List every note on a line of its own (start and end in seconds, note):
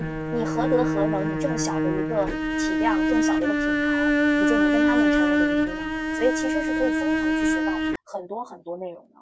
0.00 2.26 D#3
2.30 3.42 D#4
3.42 5.67 D4
5.67 7.93 D#4